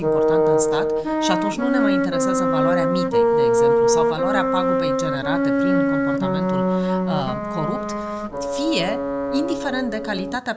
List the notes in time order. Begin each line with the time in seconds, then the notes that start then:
0.00 D#3
1.03 D#4
1.57 C#4
2.10 C4
3.10 A#3
4.16 C4
5.21 C#4
6.20 F#3
7.25 G#3
8.31 C#3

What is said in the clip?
importantă în stat și atunci nu ne mai interesează valoarea mitei, de exemplu, sau valoarea pagubei generate prin comportamentul uh, corupt, fie, indiferent de calitatea